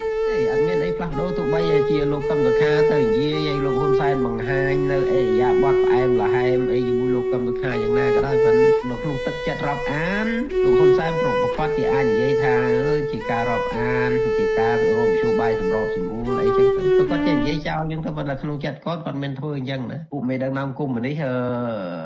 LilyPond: \new Staff \with { instrumentName = "viola" } { \time 4/4 \tempo 4 = 109 a'2 gis'2 | a'2 g'2 | fis'1~ | fis'2 gis'4 a'4 |
b'2. fis'4 | b'4 a'2. | b'4 a'2.~ | a'4. g'4 fis'8 d'4 | }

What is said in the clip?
ទេអត់មានអីផ្លាស់ប្ដូរទោះបីជាលោកកឹមសុខាទៅនិយាយឲ្យលោកហ៊ុនសែនបង្ហាញនៅអេយ៉ាបតផ្អែមលហែមអីជាមួយលោកកឹមសុខាយ៉ាងណាក៏ដោយប៉ុន្តែនៅក្នុងទឹកចិត្តរាប់អានលោកហ៊ុនសែនប្រកាសជាអាចនិយាយថាអើយជាការរាប់អានជាការរួមមធ្យោបាយសម្របសម្រួលអីចឹងទៅប្រកាសជានិយាយចោលចឹងទៅប៉ុន្តែក្នុងចិត្តគាត់គាត់មិនធ្វើអញ្ចឹងណាពួកមេដឹកនាំគុំនេះអឺ